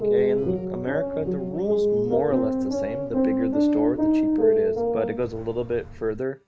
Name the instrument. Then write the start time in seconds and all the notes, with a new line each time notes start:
tuba
0.00 G#3
0.45 F#3
0.86 C#4
1.25 F#3
1.67 G#3
2.10 A#3
2.31 C4
2.70 C#4
3.13 C4
3.52 D4
3.98 D#4
4.38 A3
4.76 A#3